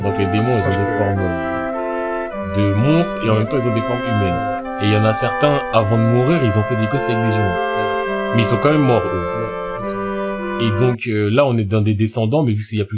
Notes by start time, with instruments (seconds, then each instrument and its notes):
0.00 bassoon A3, clarinet C4, oboe A4, flute F5
0.58 bassoon B3, clarinet D4
1.13 bassoon C4, clarinet E4, oboe G4, flute E5
1.73 clarinet F4, oboe A4
2.29 bassoon G3, clarinet G4, oboe B4, flute D5
3.43 bassoon C4, oboe C5, flute E5
4.04 flute F5
4.63 oboe D5, flute G5
5.18 bassoon B3
5.76 bassoon C4, oboe C5, flute E5
6.34 bassoon G#3
6.89 bassoon A3, clarinet F4, flute F5
7.52 clarinet G4
8.05 bassoon G3, flute E5
8.63 bassoon F3, clarinet A4, flute D5
9.78 bassoon G3, clarinet G4, oboe B4
10.38 clarinet F4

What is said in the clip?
Donc les démons, ils ont des peux- formes euh, de monstres et en même temps, ils ont des formes humaines. Voilà. Et il y en a certains, avant de mourir, ils ont fait des gosses avec des humains. Voilà. Mais ils sont quand même morts, eux. Ouais, ils sont morts. Et donc euh, là, on est dans des descendants, mais vu qu'il y a plus